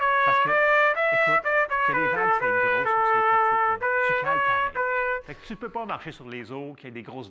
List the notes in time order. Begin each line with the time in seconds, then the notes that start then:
0.00 C#5
0.47 D5
0.95 E5
1.44 D5
1.69 C#5
1.92 B4
2.16 A4
2.40 B4
2.84 A4
3.81 B4
4.24 C#5
4.75 B4